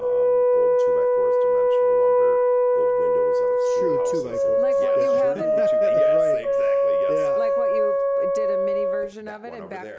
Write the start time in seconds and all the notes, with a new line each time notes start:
0.00 B4
4.30 C#5
5.37 D#5
6.43 C#5